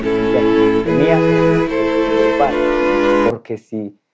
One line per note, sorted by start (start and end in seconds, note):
0.00 0.84 A2
0.00 0.82 C#4
0.00 0.86 E4
0.00 0.85 A4
0.84 1.66 E3
0.84 2.47 E4
0.84 1.68 G#4
0.84 1.68 B4
1.66 2.89 A3
1.66 2.50 A4
1.66 2.51 C5
2.47 3.29 D4
2.47 3.30 F4
2.47 3.30 B4
2.91 3.30 G#3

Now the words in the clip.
yo sentía que más que mía era una cuestión grupal, porque si